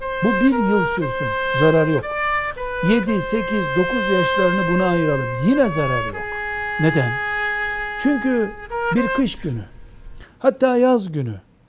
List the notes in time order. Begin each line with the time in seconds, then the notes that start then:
0.00 C5
0.51 A#4
1.00 C5
2.02 D5
2.56 B4
3.06 C5
5.62 C#5
6.12 G#4
8.70 A#4
8.96 C5